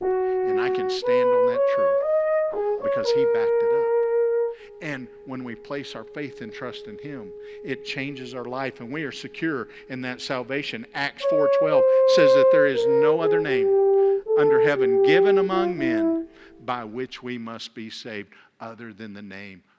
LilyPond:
\new Staff \with { instrumentName = "horn" } { \time 4/4 \tempo 4 = 118 fis'2 b'4 cis''4 | dis''4 gis'8 cis''8 ais'2~ | ais'4 gis'2.~ | gis'1~ |
gis'1~ | gis'2 cis''4 c''4~ | c''4 ais'4 gis'8 g'4. | a'4 g'4. f'8 e'4 | }